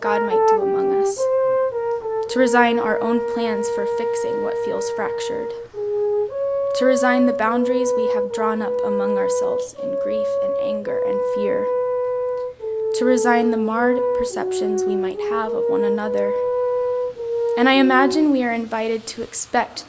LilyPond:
\new Staff \with { instrumentName = "horn" } { \time 4/4 \tempo 4 = 105 ais'8 a'8 g'4 c''4 ais'8 a'8 | ais'1~ | ais'2 gis'4 cis''4~ | cis''4 b'4. ais'8 b'4~ |
b'4 cis''2 b'4~ | b'2 a'2 | b'4 fis'4. gis'8 ais'4 | b'2 ais'4 fis'4 | }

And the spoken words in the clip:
God might do among us. To resign our own plans for fixing what feels fractured, to resign the boundaries we have drawn up among ourselves in grief and anger and fear, to resign the marred perceptions we might have of one another. And I imagine we are invited to expect